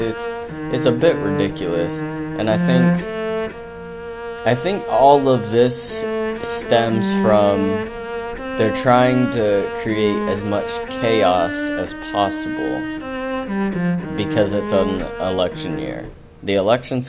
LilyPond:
\new Staff \with { instrumentName = "cello" } { \time 4/4 \tempo 4 = 120 ais4 dis4 d4 dis4~ | dis4 f4 a4 ais4~ | ais2.~ ais8. a16~ | a8. ais8 a8 g4 a4 ais16~ |
ais8. c'4 cis'4 ais4 gis16~ | gis8. ais4 c'4 d'4 dis'16~ | dis'2 c'4 g8 f8 | dis4 gis4 ais4 dis4 | }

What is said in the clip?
it's it's a bit ridiculous, and I think I think all of this stems from they're trying to create as much chaos as possible because it's an election year. The election's